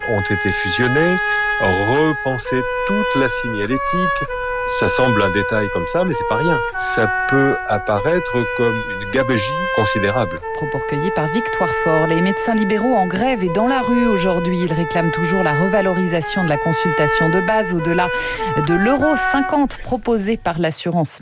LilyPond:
\new Staff \with { instrumentName = "oboe" } { \time 4/4 \tempo 4 = 98 gis'1 | b'2 cis''4 b'4~ | b'2 ais'4 fis'4~ | fis'4 b'2 c''4~ |
c''4 a'2.~ | a'2 b'2 | a'2~ a'8 gis'8 a'4~ | a'4 b'4 a'8 g'8 fis'4 | }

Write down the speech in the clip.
ont été fusionnés, repenser toute la signalétique, ça semble un détail comme ça, mais c'est pas rien. Ça peut apparaître comme une gabegie considérable. Propos recueillis par Victoire Fort. Les médecins libéraux en grève et dans la rue aujourd'hui. Ils réclament toujours la revalorisation de la consultation de base au-delà de l'euro 50 proposé par l'assurance